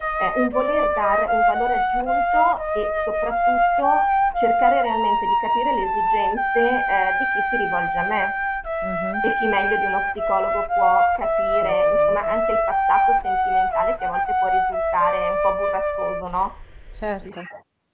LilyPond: \new Staff \with { instrumentName = "flute" } { \time 4/4 \tempo 4 = 118 dis''4 d''4 dis''8 f''8 fis''4 | f''4 dis''4. f''4 g''8~ | g''8 f''4 ais''2 a''8~ | a''8 g''2.~ g''8~ |
g''4 e''4 g''2 | e''4 f''4 e''4 d''4 | e''4 g''4 fis''4 e''8 fis''16 g''16 | fis''4 e''8 d''2~ d''8 | }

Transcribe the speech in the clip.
eh, un voler dare un valore aggiunto e soprattutto cercare realmente di capire le esigenze eh, di chi si rivolge a me Mhm. e chi meglio di uno psicologo può capire insomma anche il passato sentimentale che a volte può risultare un po' burrascoso, no? Certo.